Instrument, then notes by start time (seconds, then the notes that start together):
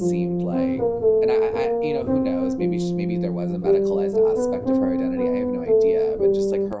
tuba
0.00 F3
0.52 C4
0.78 A#3
1.00 A3
1.53 A#3
2.06 C4
2.58 F3
3.64 G3
4.13 A3
4.35 B3
4.65 C4
5.16 B3
5.66 A3
6.18 G3